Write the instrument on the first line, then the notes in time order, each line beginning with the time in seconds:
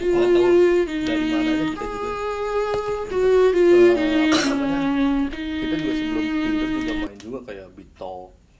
viola
0.00 F4
0.86 D#4
1.76 G#4
3.10 F#4
3.53 F4
3.95 D#4
4.40 C#4
5.32 D#4